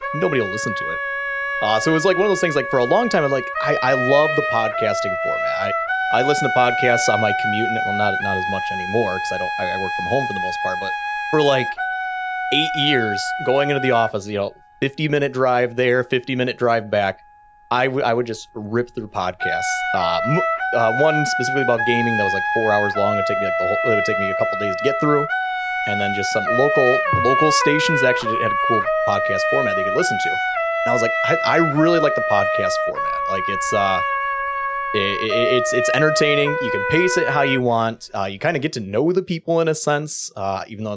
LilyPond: \new Staff \with { instrumentName = "trumpet" } { \time 4/4 \tempo 4 = 51 cis''2. dis''4 | e''4 fis''2 gis''4~ | gis''2 fis''2 | gis''1~ |
gis''8 fis''8 e''8 fis''4 gis''4 e''8~ | e''4. fis''4 dis''8 cis''8 b'8 | cis''8 dis''4 fis''8 e''4 dis''4 | cis''2 dis''4 b'4 | }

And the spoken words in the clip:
Nobody will listen to it. Uh, so it was like one of those things. Like for a long time, I'm like, I I love the podcasting format. I I listen to podcasts on my commute, and well, not not as much anymore because I don't. I, I work from home for the most part. But for like eight years, going into the office, you know, 50 minute drive there, 50 minute drive back, I would I would just rip through podcasts. Uh, m- uh, one specifically about gaming that was like four hours long. It'd take me like the whole. It would take me a couple days to get through, and then just some local local stations that actually had a cool podcast format they could listen to. And I was like, I, I really like the podcast format. Like it's uh, it, it, it's it's entertaining. You can pace it how you want. Uh, you kind of get to know the people in a sense, uh, even though